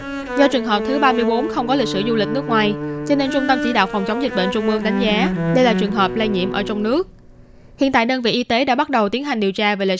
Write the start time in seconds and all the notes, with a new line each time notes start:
0.00 C#4
0.26 B3
0.50 A3
1.57 D3
3.25 D4
3.76 A#3
4.29 B3
4.56 A3
4.81 G3
5.10 F#3
5.35 E3
5.61 F#3
5.89 B2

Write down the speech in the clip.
Do trường hợp thứ 34 không có lịch sử du lịch nước ngoài, cho nên Trung tâm Chỉ đạo Phòng chống dịch bệnh Trung ương đánh giá đây là trường hợp lây nhiễm ở trong nước. Hiện tại đơn vị y tế đã bắt đầu tiến hành điều tra về lịch